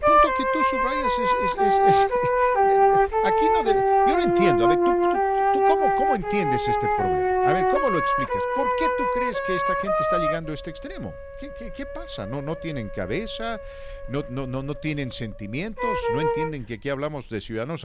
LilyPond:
\new Staff \with { instrumentName = "flute" } { \time 4/4 \tempo 4 = 116 d''8 c''4. b'4 g'4 | b'4 g'4 a'4 g'4 | f'2 g'2 | gis'4. fis'4. cis''4 |
b'2 cis''4 dis''4 | cis''1~ | cis''1~ | cis''2~ cis''8 b'8 ais'4 | }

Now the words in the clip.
punto que tú subrayas es, es, aquí no de, yo no entiendo. A ver, tú, tú, tú cómo, cómo entiendes este problema. A ver, cómo lo explicas. ¿Por qué tú crees que esta gente está llegando a este extremo? ¿Qué, qué, qué pasa? No, no tienen cabeza, no, no, no, no tienen sentimientos, no entienden que aquí hablamos de ciudadanos